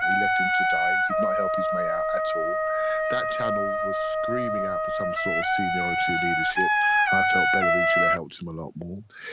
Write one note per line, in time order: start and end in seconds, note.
0.00 1.09 F#5
1.09 5.15 D#5
5.15 5.42 E5
5.42 6.51 F#5
6.55 7.07 G#5
7.07 7.61 F#5
7.61 8.16 E5